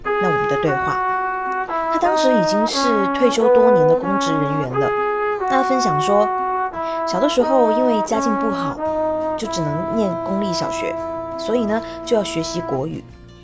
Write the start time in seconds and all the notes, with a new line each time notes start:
0.05 G#4
0.67 F#4
1.68 E4
2.03 D#4
2.71 C#4
3.40 B3
4.01 C#4
4.73 G#4
5.39 F#4
6.72 E4
7.41 D#4
8.12 C#4
8.76 D#4
9.43 E4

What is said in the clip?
那我们的对话，他当时已经是退休多年的公职人员了。那分享说，小的时候因为家境不好，就只能念公立小学。所以呢，就要学习国语。